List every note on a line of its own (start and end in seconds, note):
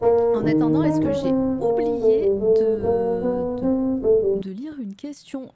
0.01 0.41 A#3
0.42 0.83 D#3
0.83 1.03 D#4
1.03 1.22 C#4
1.22 1.61 C4
1.61 2.00 A#3
2.00 2.20 A3
2.20 2.40 G3
2.40 2.80 A3
2.83 3.21 A#3
3.21 3.61 B3
3.61 4.02 C4
4.02 4.22 A3
4.22 4.42 G3